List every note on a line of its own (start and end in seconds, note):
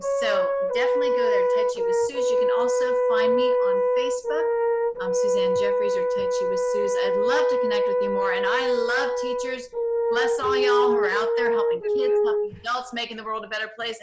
0.00 0.69 C#5
0.69 1.75 B4
1.76 2.11 A#4
2.13 4.24 B4
4.24 4.94 A#4
4.95 9.72 B4
9.73 10.41 A#4
10.41 11.11 G#4
11.11 11.80 A#4
11.80 12.51 G#4